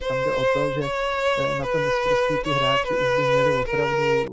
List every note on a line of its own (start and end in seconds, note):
0.00 0.81 C5
0.81 1.62 C#5
1.62 2.43 B4
2.44 2.84 C#5
2.84 3.65 B4
3.66 4.27 A#4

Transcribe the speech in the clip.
Tam jde o to, že Eh, na to mistrovství ty hráči už by měli opravdu